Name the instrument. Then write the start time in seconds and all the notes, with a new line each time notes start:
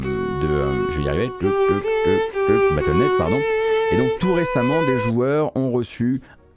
violin
0.03 F#4
1.42 G4
1.83 A4
2.33 G4
2.80 F#4
3.25 A4
4.21 B4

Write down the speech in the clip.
de je vais y arriver, Battle.net, pardon. Et donc, tout récemment, des joueurs ont reçu